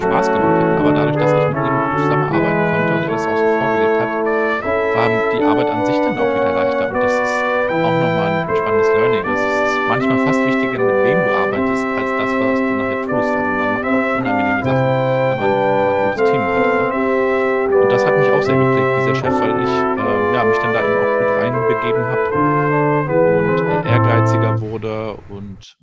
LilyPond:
<<
  \new Staff \with { instrumentName = "trumpet" } { \time 4/4 \tempo 4 = 78 fis'4. gis'8 a'4 b'4 | cis''4. d''8 e''4 fis''4~ | fis''4 d''4 g''4 c''4 | d''4 e''4 d''4 e''4~ |
e''4 d''4 e''8 f''8 g''4~ | g''4 f''4 e''4 d''4 | e''4 a'4 d''2 | c''8 b'8 c''4 b'4 a'4 | }
  \new Staff \with { instrumentName = "horn" } { \time 4/4 cis'4 d'4 e'8 fis'8 e'4~ | e'2 a'4. b'8 | cis''4 b'2 a'4 | g'1~ |
g'2. c''4 | b'4 a'4 g'2~ | g'4 fis'4 gis'8 a'8 b'4 | a'2 gis'4 e'4 | }
  \new Staff \with { instrumentName = "trombone" } { \time 4/4 a4. b8 cis'4 gis4 | a2 e'4 d'4 | cis'4 fis'4 e'2 | d'4 c'4 b4 c'4~ |
c'4 d'4 c'8 d'8 e'4 | d'4 c'2 b4 | c'4 d'8 e'8 f'4 e'4~ | e'4 f'8 d'8 b8 c'16 d'16 c'4 | }
  \new Staff \with { instrumentName = "tuba" } { \time 4/4 fis8 e8 d4 cis8 d8 e4 | a2 cis'4 d'4 | ais4 b4 e4 a4 | b4 c'4 g4 c'4~ |
c'4 b4 c'4 c4 | g4 a8 b8 c'4 g4 | c4 c'4 b8 a8 gis4 | a4 d4 e4 a,4 | }
>>